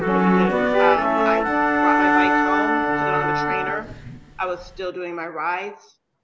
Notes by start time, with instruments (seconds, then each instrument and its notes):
0.00 cello F#3, saxophone C#4, trumpet F#4, clarinet A4
0.48 saxophone B3, cello B3, clarinet D5
0.72 saxophone G4, trumpet B4
0.95 cello A3, saxophone C#4, trumpet A4, clarinet E5
1.42 cello D4, saxophone D4, clarinet F#5
2.87 cello D3